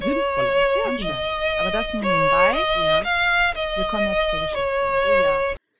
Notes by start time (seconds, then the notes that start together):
0.00 C#5
1.01 D#5
2.02 C#5
2.53 D#5
3.04 F5
3.55 D#5
4.54 C#5